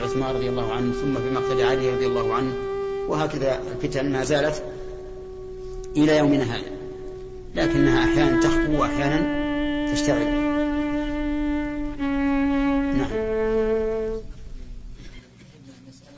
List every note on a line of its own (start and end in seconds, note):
0.00 3.26 G4
3.26 7.59 F#4
7.59 8.68 E4
8.71 11.98 D4
11.98 13.07 C#4
13.10 14.19 A3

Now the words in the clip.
عثمان رضي الله عنه ثم في مقتل علي رضي الله عنه وهكذا الفتن ما زالت إلى يومنا هذا. لكنها أحيانا تخبو وأحيانا تشتعل. نعم.